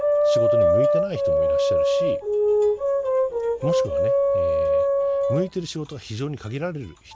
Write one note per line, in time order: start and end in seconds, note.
0.00 1.09 D5
1.12 2.21 C#5
2.22 2.77 G#4
2.77 3.03 C#5
3.03 3.30 C5
3.31 3.59 A#4
3.60 3.87 C5
3.87 5.48 C#5